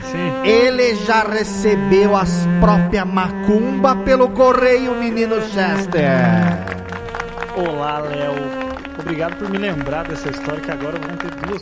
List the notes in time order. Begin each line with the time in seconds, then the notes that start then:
0.01 C4
0.72 G#3
1.46 G3
2.21 F3
2.90 G3
4.39 C4
4.72 A#3
5.13 A3
5.49 G3
5.85 F3
6.57 A#3
8.05 C4
8.80 C#4